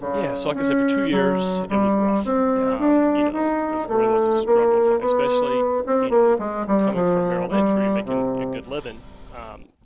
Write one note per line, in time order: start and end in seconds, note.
0.00 0.53 C#3
0.53 1.09 C#4
1.11 1.67 F#3
1.68 2.24 G3
2.24 2.78 C4
2.78 3.32 D4
3.32 3.88 D#4
3.88 4.43 A3
4.45 5.00 A#3
5.00 5.83 B3
5.86 6.09 C4
6.09 6.37 A#3
6.38 6.66 G#3
6.66 6.93 G3
6.93 7.49 F3
7.50 8.04 G3
8.04 8.59 C3